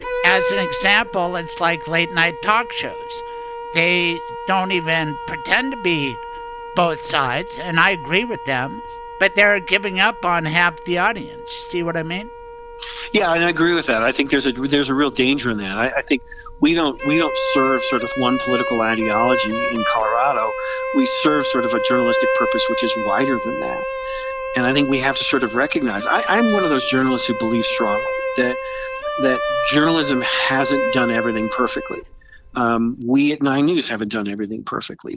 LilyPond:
\new Staff \with { instrumentName = "violin" } { \time 4/4 \tempo 4 = 60 b'4 ais'2.~ | ais'1~ | ais'1~ | ais'1~ |
ais'4 c''4 cis''4 c''8 cis''16 d''16 | c''1~ | c''2 d''4 c''4~ | c''4 d''4 c''2 | }